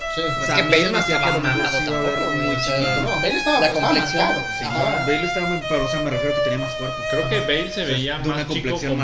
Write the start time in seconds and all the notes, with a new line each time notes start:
0.00 E5
0.92 F5
1.43 G5
1.90 E5
2.81 F5
3.07 G5
3.29 G#5
3.74 G5
4.69 F5
5.61 D#5
6.11 D5
6.57 D#5